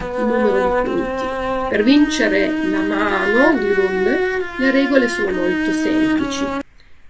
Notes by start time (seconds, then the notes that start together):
0.00 B3
0.86 C4
1.75 D#4
3.09 F4
3.53 F#4
4.40 F4
5.30 D#4
6.18 C#4